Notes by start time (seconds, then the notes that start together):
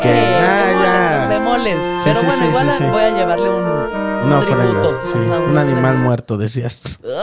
0.00 D4 F4 A4 F5
0.28 A3
0.56 A#3 D5 G5
1.11 C4 E4 C5
1.67 F3 F4 A5
2.77 A3 F5
3.30 A#3 A#4 D5
3.62 A3
3.90 G3 D#4 D#5
4.19 F4
4.44 F3 G4 D5
4.71 D#3 C5
5.01 F3 F4
5.55 A4
5.84 D#4